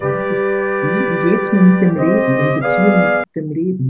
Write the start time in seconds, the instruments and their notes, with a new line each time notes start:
0.00 tuba G3, trombone G4, horn B4, trumpet D5
1.95 tuba C4, horn C5, trumpet D#5
2.61 tuba B3, trombone G#4, horn D5, trumpet F5